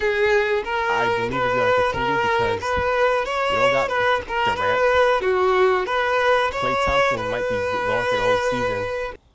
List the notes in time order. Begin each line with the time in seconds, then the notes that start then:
0.00 G#4
0.64 A#4
1.31 B4
1.92 A#4
2.61 B4
3.25 C#5
3.88 B4
4.27 A#4
4.56 B4
5.21 F#4
5.85 B4
6.52 C#5
7.16 B4